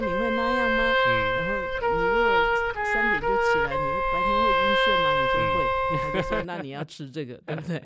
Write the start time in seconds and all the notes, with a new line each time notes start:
0.00 C5
1.81 A#4
2.75 G#4
3.21 A#4
3.70 C5